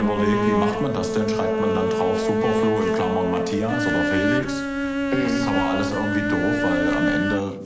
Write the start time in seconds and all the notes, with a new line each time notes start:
0.00 G#3
0.73 A3
3.69 D4
4.43 C#4
5.91 D4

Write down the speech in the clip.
überlegt, wie macht man das denn? Schreibt man dann drauf Superflu in Klammern Matthias oder Felix? Das ist aber alles irgendwie doof, weil am Ende,